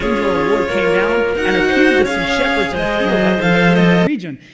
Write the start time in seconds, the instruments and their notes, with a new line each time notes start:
0.00 cello C#4 F4, clarinet G#4, violin C#5
0.68 cello A#3, clarinet A#4
1.35 cello D#4 F#4, violin F#5
1.69 clarinet C5
2.02 cello C#4 G#4, clarinet C#5, violin F5
2.72 cello G#3, clarinet C5, violin D#5
3.04 cello F#3
3.39 cello F3 A4, violin F5
3.75 violin D#5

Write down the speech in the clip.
angel of the Lord, came down and appeared to some shepherds in a field that were, that were in the region.